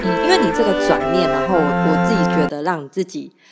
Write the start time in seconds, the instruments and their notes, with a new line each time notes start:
0.00 cello A3 E4, saxophone A4, clarinet C5
0.51 cello B3 D4, clarinet D5
0.74 saxophone G4
0.99 cello C4, clarinet E5
1.51 cello F3, saxophone A4, clarinet F5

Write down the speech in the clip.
嗯，因为你这个转念，然后我自己觉得让你自己。